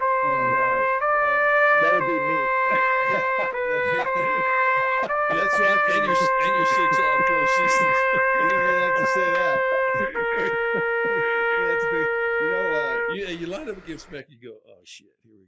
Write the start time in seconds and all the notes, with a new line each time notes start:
0.00 C5
1.00 D5
2.00 C5
3.53 B4
4.04 C5
5.08 D5
6.07 C5
10.14 A#4